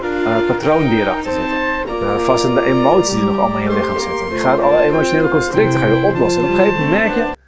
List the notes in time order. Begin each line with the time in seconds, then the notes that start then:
0.00 D4 F4 A#4 F5
0.61 D#4 G5
1.23 C4 C5 A5
1.86 A#3 F4 D5 A#5
3.05 G3 G4
3.65 A3 C5 C6
3.98 A#3 A#4
4.29 A3 F4 C5
4.61 A#3 A5
4.89 C4 G5
5.23 F5
5.53 C3 E4 G5
6.14 F3 F4 A5
6.45 G3
6.74 A3 C4
7.03 B3 D4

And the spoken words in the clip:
uh, patronen die erachter zitten. De vastende emoties die nog allemaal in je lichaam zitten. Je gaat alle emotionele constricten ga je oplossen. En op een gegeven moment merk je,